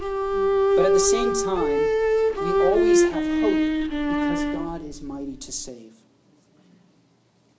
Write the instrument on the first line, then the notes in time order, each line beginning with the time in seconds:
viola
0.00 G4
1.56 A4
2.36 G4
2.73 F4
3.11 D#4
3.89 D4